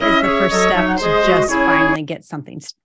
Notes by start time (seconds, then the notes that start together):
0.00 C#4 E4 D#5 E5
0.22 G#4 C#5
0.49 F#3 A4 D#5
0.74 D#4 E5
0.86 F#5
0.96 G#3 G#4 C5 D#5
1.23 F#4
1.47 C#3 E4 G#4 C#5